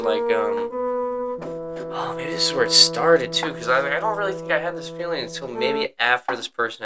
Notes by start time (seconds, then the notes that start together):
0.00 A#3
0.69 B3
1.37 E3
5.53 A3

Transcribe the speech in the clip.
Like, um, oh, maybe this is where it started too. Because I, I don't really think I had this feeling until maybe after this person